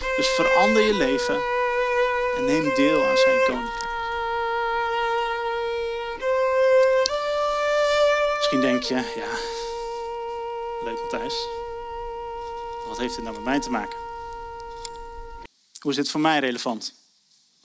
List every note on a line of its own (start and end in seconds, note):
0.01 0.89 C5
0.91 2.64 B4
2.64 3.52 C5
3.53 6.18 A#4
6.20 7.08 C5
7.08 8.83 D5
8.83 15.45 A#4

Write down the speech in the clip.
Dus verander je leven en neem deel aan zijn koninkrijk. Misschien denk je, ja, leuk Matthijs. Wat heeft dit nou met mij te maken? Hoe is dit voor mij relevant?